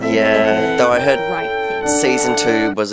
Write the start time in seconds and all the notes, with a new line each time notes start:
0.00 C4 E4 A4 E5
0.45 F#5
0.91 C#4 A#4 G5
1.37 A4
1.82 D4 F#5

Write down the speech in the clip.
I Yeah, heard though I heard great things. season about it. two was